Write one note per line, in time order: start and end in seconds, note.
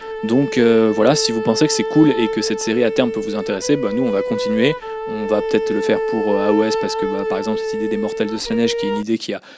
0.00 3.60 A4
3.60 4.80 B4
4.80 8.40 A4
8.44 9.03 A#4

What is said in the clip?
Donc euh, voilà, si vous pensez que c'est cool et que cette série à terme peut vous intéresser, bah, nous on va continuer. On va peut-être le faire pour euh, AOS parce que bah, par exemple cette idée des mortels de Slanesh qui est une idée qui a